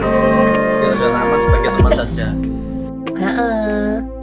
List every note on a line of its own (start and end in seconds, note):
0.00 0.95 A3
0.00 0.47 C4
0.00 0.95 C5
0.00 0.93 D#5
0.49 1.89 F4
0.93 1.89 A#3
0.93 1.89 A#4
0.93 1.87 C#5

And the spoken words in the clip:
Dia lebih aman sebagai Tapi teman saja. Heeh.